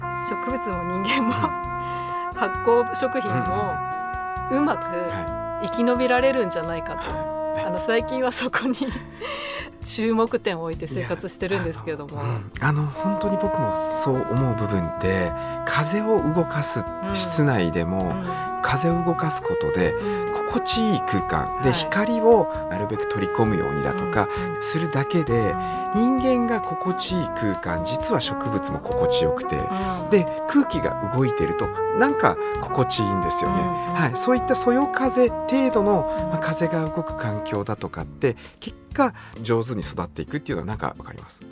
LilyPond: \new Staff \with { instrumentName = "trombone" } { \time 4/4 \tempo 4 = 51 f'2 fis'2 | e'2 dis'4 e'4~ | e'2. dis'4 | e'2.~ e'8 fis'8~ |
fis'8 ais'8 gis'8 fis'4 dis'4 gis'8~ | gis'4. fis'4. e'8 dis'8 | cis'8 b8 fis'8 dis'8 e'8 gis'8 a'8 gis'16 fis'16 | f'4 fis'4 dis'2 | }